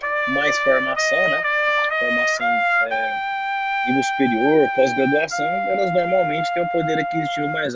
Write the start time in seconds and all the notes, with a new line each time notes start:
0.02 D5
0.95 D#5
1.43 D5
1.90 D#5
2.39 F5
2.90 G5
5.30 F5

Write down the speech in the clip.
mais formação, né? Formação é, nível superior, pós-graduação, elas normalmente têm um poder aquisitivo mais